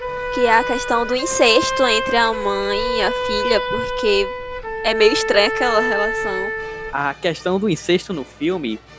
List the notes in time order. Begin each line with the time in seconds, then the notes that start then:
0.00 B4
1.17 C5
2.31 B4
4.63 A4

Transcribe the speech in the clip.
que é a questão do incesto entre a mãe e a filha, porque é meio estranha aquela relação. A questão do incesto no filme